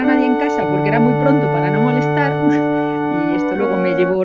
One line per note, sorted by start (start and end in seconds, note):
0.00 3.57 D4
0.00 0.61 D4
0.00 3.27 A4
0.00 4.16 F#5
0.61 2.39 D3
2.39 3.56 D4
3.29 3.55 B4
3.55 4.16 A#3
3.55 4.16 C#4
3.55 4.15 C#5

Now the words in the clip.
a nadie en casa, porque era muy pronto para no molestar, y esto luego me llevó